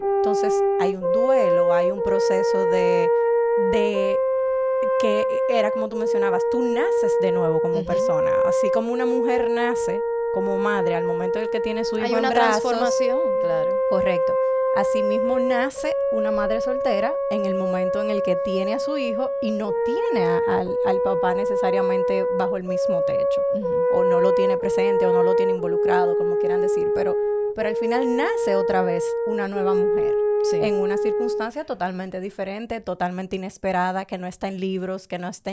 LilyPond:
\new Staff \with { instrumentName = "horn" } { \time 4/4 \tempo 4 = 61 g'4 c''4 ais'2 | c''2 ais'2 | c''4 ais'2.~ | ais'4 c''2. |
cis''1 | ais'4 b'2 cis''4 | b'4 ais'4 gis'2 | ais'2 gis'2 | }